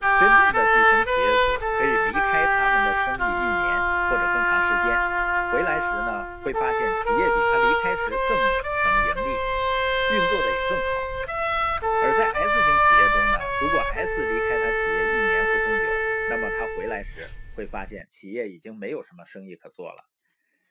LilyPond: \new Staff \with { instrumentName = "oboe" } { \time 4/4 \tempo 4 = 113 g'4 a'4 b'4 a'4 | g'2 f'2~ | f'1~ | f'16 a'4 ais'2 c''8.~ |
c''16 d''4 c''2~ c''8.~ | c''4~ c''16 e''4 a'4 d''8.~ | d''4~ d''16 cis''4 a'4.~ a'16~ | a'1 | }